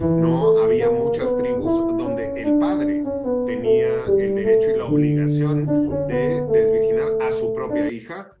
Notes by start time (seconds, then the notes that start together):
0.00 E3
0.40 A3
0.80 A#3
1.21 B3
1.65 E4
2.03 C#4
2.44 D4
3.04 C#4
3.24 B3
3.63 A3
4.06 G3
4.43 A3
4.88 D3
5.67 D4
5.89 C#4
6.11 B3
6.47 A3
7.70 D4